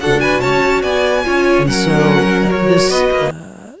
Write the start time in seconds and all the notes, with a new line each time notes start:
0.00 D4 F#4 A4 F#5
0.20 B4 G#5
0.40 C#4 C#5 A5
0.82 B3 D5 G#5
1.24 C#4 F4 C#5
1.65 F#3 C#4 A#4 F#5
2.48 F#4 C#5
2.89 B3 B4 D#5
3.11 A#3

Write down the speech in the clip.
go blind. And so uh, this, uh,